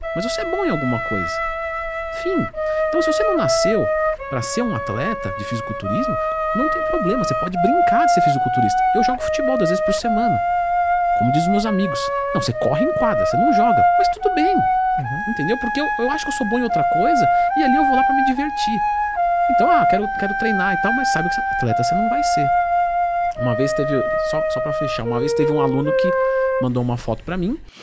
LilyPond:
\new Staff \with { instrumentName = "flute" } { \time 4/4 \tempo 4 = 72 e''2. dis''4 | e''8 dis''8 cis''2 dis''4~ | dis''4 f''4 fis''4 dis''4 | f''2 cis''4 dis''4 |
f''4 fis''4 gis''2 | f''4 g''4 gis''4 f''4 | g''2 f''2 | dis''2 ais'4 c''4 | }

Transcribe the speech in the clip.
Mas você é bom em alguma coisa. Fim. Então, se você não nasceu para ser um atleta de fisiculturismo, não tem problema. Você pode brincar de ser fisiculturista. Eu jogo futebol duas vezes por semana. Como diz os meus amigos. Não, você corre em quadra, você não joga. Mas tudo bem. Uhum. Entendeu? Porque eu, eu acho que eu sou bom em outra coisa e ali eu vou lá para me divertir. Então, ah, quero, quero treinar e tal, mas sabe que você, atleta você não vai ser. Uma vez teve, só, só para fechar, uma vez teve um aluno que mandou uma foto para mim